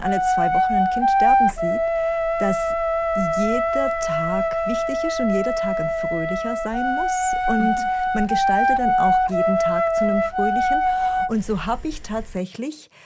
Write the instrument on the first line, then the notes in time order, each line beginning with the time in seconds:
flute
0.00 F#5
0.99 G5
1.56 E5
6.71 F#5
8.28 G5
8.77 F#5
9.30 E5
10.30 F#5